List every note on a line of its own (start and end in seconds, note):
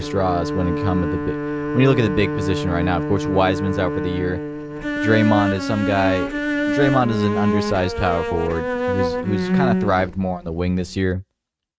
0.00 4.81 D3
4.82 5.56 D4
5.56 6.30 C#4
6.30 7.01 D4
7.01 7.75 G#3
7.77 8.51 A#3
8.51 9.23 B3
9.23 9.97 F#3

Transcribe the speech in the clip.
straws when it comes to the big. When you look at the big position right now, of course, Wiseman's out for the year. Draymond is some guy. Draymond is an undersized power forward who's who's kind of thrived more on the wing this year,